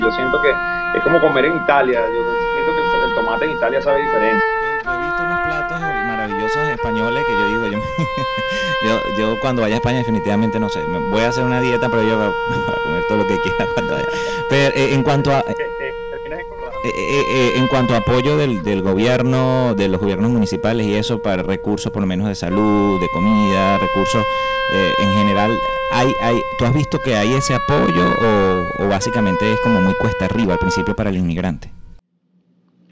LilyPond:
\new Staff \with { instrumentName = "oboe" } { \time 4/4 \tempo 4 = 62 f'2 ais'2 | a'4 f'4 g'8 a'8 ais'4 | c''2 ais'2~ | ais'1~ |
ais'4~ ais'16 c''2 ais'8.~ | ais'2.~ ais'16 c''8.~ | c''1 | cis''2 b'4. ais'8 | }